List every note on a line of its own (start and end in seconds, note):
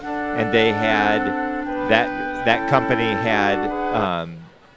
0.00 2.44 D4
0.00 0.85 D4
0.00 1.65 A4
0.00 1.62 F#5
0.85 1.66 C4
1.64 2.45 B3
1.64 2.48 B4
1.64 3.25 G5
2.45 3.25 C#4
2.45 3.26 E4
2.45 3.68 A4
3.25 4.06 D4
3.25 3.66 F#4
3.25 4.06 F#5
3.67 4.07 G#4
3.67 4.07 B4